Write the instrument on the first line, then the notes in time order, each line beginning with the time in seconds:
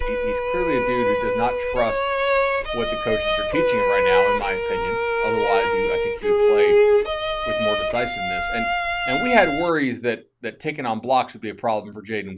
violin
0.00 B4
1.76 C#5
2.65 D#5
3.52 B4
4.41 A#4
6.22 G#4
7.05 D#5
7.95 F5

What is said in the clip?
He's clearly a dude who does not trust what the coaches are teaching him right now, in my opinion. Otherwise, he I think he would play with more decisiveness. And and we had worries that that taking on blocks would be a problem for Jaiden